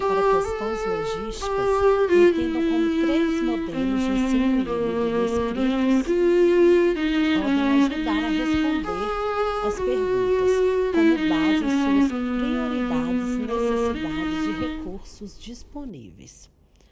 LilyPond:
\new Staff \with { instrumentName = "viola" } { \time 4/4 \tempo 4 = 129 g'4 a'2 g'4~ | g'8 f'8 e'2. | c'2 ais2 | c'4 f'2 dis'4 |
cis'4 dis'2 gis'4~ | gis'4 fis'2~ fis'8 e'8 | dis'4 cis'4 b2~ | b4 ais4 dis'2 | }